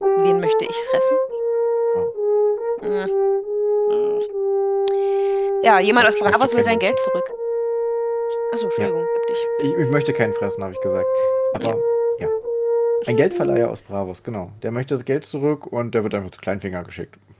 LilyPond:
\new Staff \with { instrumentName = "horn" } { \time 4/4 \tempo 4 = 140 g'4 a'8 ais'8 c''4 ais'4~ | ais'4 gis'4 ais'8 gis'8 g'4 | gis'2 g'2~ | g'2 gis'4 ais'4 |
c''4 ais'2.~ | ais'1~ | ais'4 c''2 ais'4~ | ais'8 a'8 ais'4. a'8 f'4 | }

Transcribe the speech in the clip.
Wen möchte ich fressen? Oh. Mm. Mm. Ja, jemand Ja, aus Bravos will sein Geld zurück. Achso, Entschuldigung, ich hab dich. Ich, ich möchte keinen fressen, habe ich gesagt. Aber ja. Ein Geldverleiher aus Bravos, genau. Der möchte das Geld zurück und der wird einfach zu Kleinfinger geschickt.